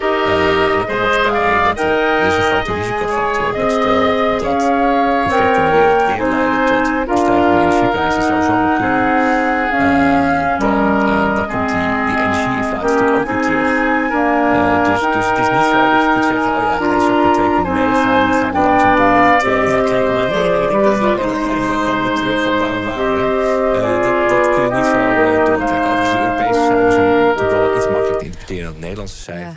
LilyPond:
<<
  \new Staff \with { instrumentName = "flute" } { \time 4/4 \tempo 4 = 68 dis''4. f''8 g''4 gis''4 | dis''4 f''4 g''4 gis''4 | f''4 fis''2 f''4 | dis''2. gis''4~ |
gis''4 g''4. gis''8 ais''4 | gis''4 g''8 f''8 dis''4 d''4 | c''2 dis''4 d''4 | dis''4 f''2 dis''4 | }
  \new Staff \with { instrumentName = "oboe" } { \time 4/4 ais'4 c''8 d''8 dis''4. cis''8 | dis''4 cis''2 c''4 | ais'2 gis'2 | ais'4 gis'4. g'8 gis'4 |
ais'1 | c''4 d''4. c''4 b'8 | c''2. gis'4 | g'4 c''4 ais'2 | }
  \new Staff \with { instrumentName = "clarinet" } { \time 4/4 g'4 gis'4 ais'4 gis'4~ | gis'2 ais'4 dis'4 | f'4 dis'2 cis'4~ | cis'4 c'4. cis'8 dis'4 |
ais4 dis'2 f'4 | dis'4 d'4 g'4 gis'8 g'16 f'16 | dis'2 g'4 f'4 | dis'2 d'4 g'4 | }
  \new Staff \with { instrumentName = "bassoon" } { \time 4/4 dis'4 gis4 dis'4 gis4 | c'4 cis'4 c'8 ais8 c'4 | d'4 dis'4 c'4 cis'4 | g4 gis4. ais8 c'4 |
d'4 dis'2 d'4 | c'4 b4 c'4 f8 g8 | gis2 c'4. b8 | c'8 ais8 gis4 ais4 dis4 | }
>>